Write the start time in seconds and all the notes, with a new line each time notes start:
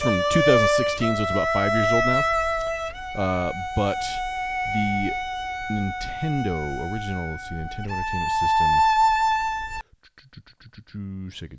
0.00 D5
1.01 E5
2.92 F#5
7.88 A5